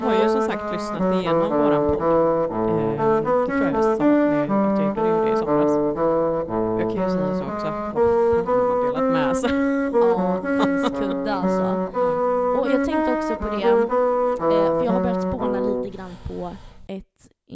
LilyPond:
\new Staff \with { instrumentName = "bassoon" } { \time 4/4 \tempo 4 = 121 a4 gis4 fis8 e8 d4 | e4 a,4 a8 b8 cis'8 a8 | d'4 g4 a4 d4 | e4 a,4 fis4 gis4 |
ais4 b4 c'4 cis'4 | ais8 fis8 cis'4 cis4 fis4 | b4. cis'8 dis'4 gis8 ais8 | b4 e4 fis4 b,4 | }